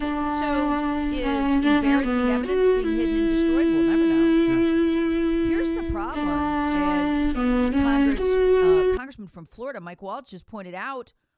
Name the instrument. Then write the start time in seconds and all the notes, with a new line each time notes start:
viola
0.00 D4
1.22 C#4
1.63 D4
1.82 C#4
2.04 B3
2.45 F#4
2.83 E4
6.14 D4
7.35 B3
7.72 C#4
8.18 F#4